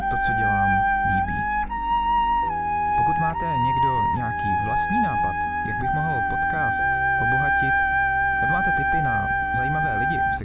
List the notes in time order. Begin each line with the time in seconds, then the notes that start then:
0.00 G5
1.23 G#5
1.69 A#5
2.48 G#5
3.33 A#5
4.16 G#5
5.81 G5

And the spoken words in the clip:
to, co dělám, líbí. Pokud máte někdo nějaký vlastní nápad, jak bych mohl podcast obohatit, nebo máte tipy na zajímavé lidi, se